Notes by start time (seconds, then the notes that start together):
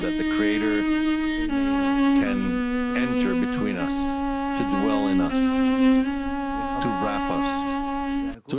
0.00 D#4
1.49 C#4
2.24 B3
3.78 C#4
5.30 C4
6.04 C#4